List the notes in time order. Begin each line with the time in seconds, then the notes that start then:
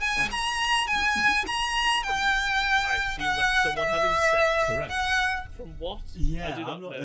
0.00 G#5
0.31 A#5
0.87 G#5
1.46 A#5
2.03 G5
3.19 F#5
3.76 E5
4.88 F#5